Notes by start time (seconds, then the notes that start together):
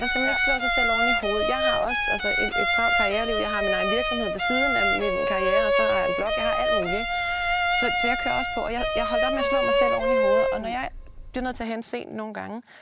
0.00 F#5
0.59 F5
1.22 D#5
1.88 G#5
2.19 F#5
2.51 F5
3.10 D#5
4.38 F5
5.00 C#5
6.26 D#5
6.84 F5
8.78 D#5
9.38 C#5
9.99 C5